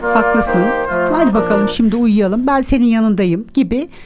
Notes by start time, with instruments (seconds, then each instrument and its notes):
0.00 bassoon A#3, clarinet A#3, oboe F4, flute D5
0.45 bassoon D#3, oboe G4, flute C5
0.87 bassoon F3, clarinet A3, oboe F4
1.11 oboe D#4
1.31 bassoon A#2, clarinet F3, oboe D4, flute A#4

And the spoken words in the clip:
Haklısın. Hadi bakalım şimdi uyuyalım. Ben senin yanındayım gibi